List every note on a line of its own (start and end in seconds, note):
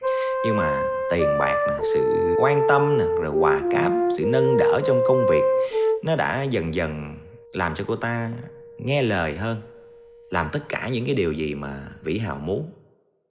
0.01 1.18 C5
1.18 1.78 D5
1.79 3.29 A4
3.30 3.59 G4
3.59 4.19 F4
4.21 4.80 A#4
4.80 5.70 C5
5.71 6.01 A4
6.01 12.60 A#4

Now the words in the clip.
nhưng mà tiền bạc nè sự quan tâm nè rồi quà cáp sự nâng đỡ trong công việc nó đã dần dần làm cho cô ta nghe lời hơn làm tất cả những cái điều gì mà vĩ hào muốn.